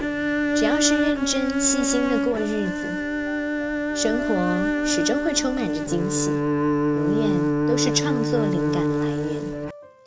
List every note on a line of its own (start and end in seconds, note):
0.00 1.16 D4
1.16 2.33 C#4
2.37 5.86 D4
5.86 9.68 D3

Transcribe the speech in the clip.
只要是认真细心的过日子，生活始终会充满着惊喜，永远都是创作灵感的来源。